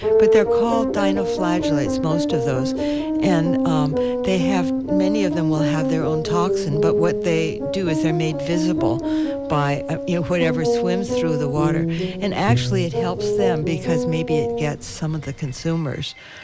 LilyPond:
\new Staff \with { instrumentName = "tuba" } { \time 4/4 \tempo 4 = 130 a4 ais8 c'8 d'8 ais8 dis'8 d'8 | c'8 d'8 ais8 c'8 d'8 dis'8 d'8 c'8~ | c'8 b4 c'4 d'4 dis'8 | d'8 c'8 ais8 gis8 g8 gis4.~ |
gis8 cis'8 dis'8 f'8 cis'8 dis'8 e'8 dis'8 | cis'2~ cis'8 b8 ais4 | b4 e4 fis4 b,4 | ais8 gis8 ais8 fis8 b4 ais4 | }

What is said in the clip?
but they're called dinoflagellates. Most of those, and um, they have many of them will have their own toxin. But what they do is they're made visible by uh, you know whatever swims through the water, and actually it helps them because maybe it gets some of the consumers.